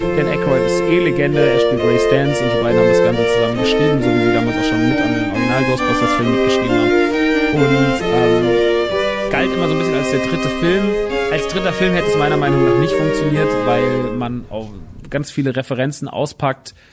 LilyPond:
<<
  \new Staff \with { instrumentName = "violin" } { \time 4/4 \tempo 4 = 135 c''2. d''4 | dis''4 d''4 c''4 d''4 | dis''4 f''4 g''2 | gis''4 g''8 f''8 dis''4 f''4 |
g''4 f''4 dis''4 d''4~ | d''4 dis''2.~ | dis''4 f''8 dis''2~ dis''8 | cis''2 c''2 | }
  \new Staff \with { instrumentName = "viola" } { \time 4/4 a'2. ais'4 | c''4 ais'4 a'4 ais'4 | a'4 ais'2. | c''4 d''4 c''4. ais'8~ |
ais'4 c''4 a'4 ais'4 | b'4 c''2.~ | c''4 cis''2 c''4 | gis'4 ais'4 gis'2 | }
  \new Staff \with { instrumentName = "viola" } { \time 4/4 f'1~ | f'1 | dis'4 f'4 dis'2~ | dis'4 d'4 g'4 f'4 |
dis'8 d'8 c'4 f'2 | g'1 | gis'2 ais'4 gis'8 fis'8 | f'4 dis'2. | }
  \new Staff \with { instrumentName = "tuba" } { \time 4/4 f2. ais4 | a4 ais4 f4 ais4 | c'4 d'4 dis'4 d'4 | c'4 b4 c'4 d'4 |
dis'4 a4 f4 ais4 | g4 c'2. | gis4 cis'4 fis4 gis4 | cis4 g4 gis2 | }
>>